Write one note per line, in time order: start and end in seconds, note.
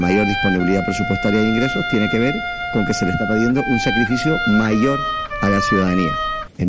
0.00 0.59 G5
0.59 3.53 F5
3.55 4.09 G5
4.09 4.68 F5
4.70 5.28 D#5
5.29 5.86 D5
5.86 6.44 D#5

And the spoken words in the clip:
mayor disponibilidad presupuestaria de ingresos tiene que ver con que se le está pidiendo un sacrificio mayor a la ciudadanía, en